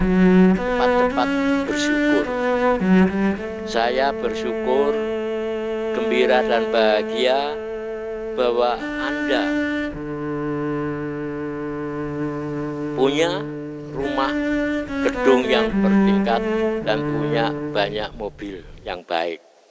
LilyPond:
\new Staff \with { instrumentName = "cello" } { \time 4/4 \tempo 4 = 107 fis4 b4 cis'4 d'4 | b4 fis8 g8 a2~ | a1~ | a2.~ a8. d'16~ |
d'4.~ d'16 d2~ d16~ | d1~ | d4 d'4. cis'8 b8 a8 | g4 a4 d2 | }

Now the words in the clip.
cepat-cepat bersyukur. Saya bersyukur gembira dan bahagia bahwa Anda punya rumah gedung yang bertingkat dan punya banyak mobil yang baik.